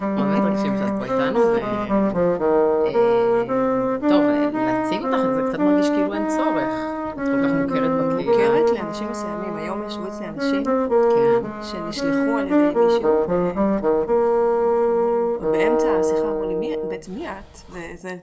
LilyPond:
\new Staff \with { instrumentName = "bassoon" } { \time 4/4 \tempo 4 = 113 g2 c'8 ais8 gis8 g8 | f8 dis4 ais4 c'4 d'8~ | d'8 dis'4 c'4 d'4 dis'8~ | dis'4. cis'4 c'4 ais8~ |
ais8 gis2. cis'8 | c'8 ais4 gis4 cis'4 d'8 | ais8 dis8 f8 g8 dis8 ais4.~ | ais4 dis2. | }